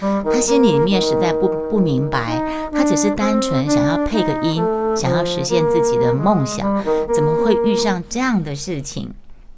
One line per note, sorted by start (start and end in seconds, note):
0.00 0.23 G3
0.23 0.46 D#3
0.46 0.88 A#3
0.88 2.26 D#3
2.26 2.71 D#4
2.71 3.17 D4
3.19 3.64 C4
3.65 4.11 D4
4.12 4.55 D#4
4.55 5.01 A3
5.03 5.48 F3
5.48 6.17 A#3
6.17 6.60 G#3
6.60 6.83 G3
6.84 7.06 D#3
7.06 7.98 A#3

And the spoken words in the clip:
她心里面实在不不明白，她只是单纯想要配个音，想要实现自己的梦想，怎么会遇上这样的事情？